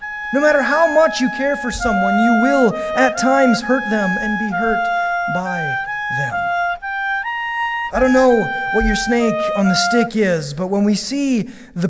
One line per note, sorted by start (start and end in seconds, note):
0.00 1.79 G#5
1.79 2.69 F5
2.69 3.13 D#5
3.13 3.59 F5
3.60 4.51 G#5
4.51 5.42 F5
5.44 5.86 G5
5.86 6.31 G#5
6.31 6.76 F5
6.81 7.23 G5
7.23 7.91 A#5
7.93 8.27 G#5
8.27 9.18 G5
9.18 9.62 D#5
9.62 10.08 F5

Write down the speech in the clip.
No matter how much you care for someone, you will at times hurt them and be hurt by them. I don't know what your snake on the stick is, but when we see the